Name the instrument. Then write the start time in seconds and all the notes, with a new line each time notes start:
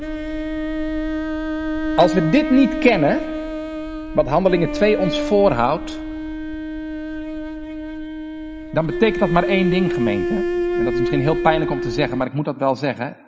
viola
0.00 D#4
4.46 D4
5.58 D#4
8.88 F4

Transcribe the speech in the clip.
Als we dit niet kennen, wat Handelingen 2 ons voorhoudt, dan betekent dat maar één ding, gemeente. En dat is misschien heel pijnlijk om te zeggen, maar ik moet dat wel zeggen.